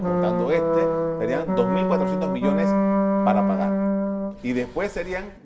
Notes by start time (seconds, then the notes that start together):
0.00 F3
0.48 E3
1.46 F#3
2.39 G3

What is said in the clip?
contando este, serían 2.400 millones para pagar y después serían